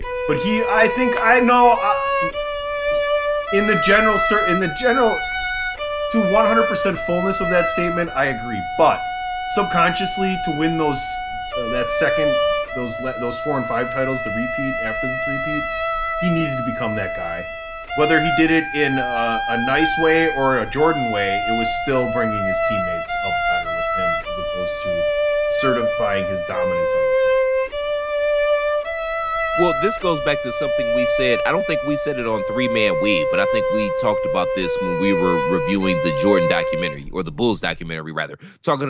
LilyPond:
\new Staff \with { instrumentName = "violin" } { \time 4/4 \tempo 4 = 52 b'4. cis''8 d''4 e''4 | fis''4 d''4 e''4 fis''4~ | fis''2 d''4 e''4~ | e''2.~ e''8 f''8 |
g''2 f''4 e''4 | f''8 e''8 d''2 c''4 | d''4 e''4 d''2 | c''2 b'4 c''4 | }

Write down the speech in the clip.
But he I think I know uh, in the general in the general to 100% fullness of that statement, I agree. But subconsciously to win those uh, that second those those 4 and 5 titles, the repeat after the three-peat, he needed to become that guy. Whether he did it in a, a nice way or a Jordan way, it was still bringing his teammates up better with him as opposed to certifying his dominance on the team. Well, this goes back to something we said. I don't think we said it on Three Man Weave, but I think we talked about this when we were reviewing the Jordan documentary or the Bulls documentary, rather, talking